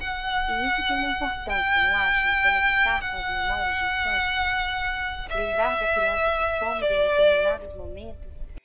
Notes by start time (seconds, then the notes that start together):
0.00 F#5
1.48 G5
3.00 F#5
5.29 E5
6.81 D5